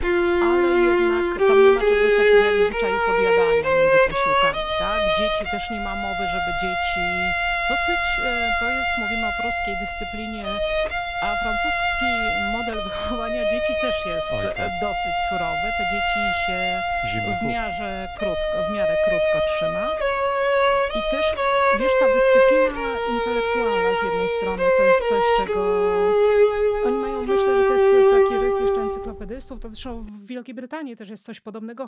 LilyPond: \new Staff \with { instrumentName = "violin" } { \time 4/4 \tempo 4 = 66 f'4. g'8 gis'4 ais'4 | c''8 cis''8 dis''4 f''2~ | f''2.~ f''8 dis''8 | f''2 dis''2 |
f''1 | dis''2 cis''4 dis''8 cis''8 | c''4 ais'2 c''8 ais'8 | gis'2 g'2 | }